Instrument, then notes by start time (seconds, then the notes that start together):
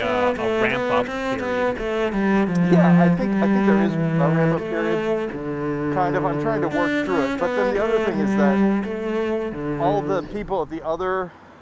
cello
0.00 B3
0.36 A3
0.70 B3
1.07 C4
1.39 B3
1.78 A3
2.12 G3
2.47 F3
3.18 G3
3.89 E3
4.58 A3
5.32 D3
6.71 D4
7.06 C#4
7.39 B3
7.77 A3
8.12 G3
8.84 A3
9.52 D3